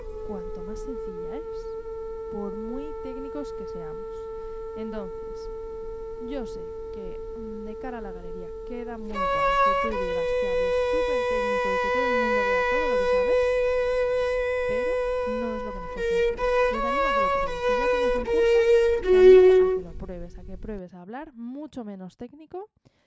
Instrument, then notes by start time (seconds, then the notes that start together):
viola
0.00 A4
9.14 C#5
9.91 B4
15.96 A#4
16.37 B4
16.73 C#5
17.46 B4
18.25 A#4
19.03 F#4